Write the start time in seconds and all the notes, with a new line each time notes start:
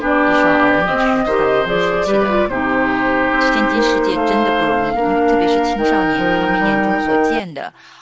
0.00 B3 D4 G4 D5
0.84 C4 D#5
1.25 D#3 G4 C5
1.64 F3 G#4 D5
2.05 G3 G4 B4
2.28 F4
2.48 C3 D#4 G4 C5
3.30 C4
3.73 A#3
4.10 A3 C5 F5
4.95 A#3 D4 A#4
5.77 D#3 D#4 G5
6.17 F3
6.59 G3
7.04 D#3